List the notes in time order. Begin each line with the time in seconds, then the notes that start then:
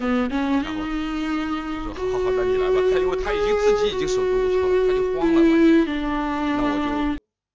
0.00 B3
0.30 C#4
0.62 D#4
1.96 F#4
3.24 G#4
3.91 F#4
5.21 E4
5.86 D4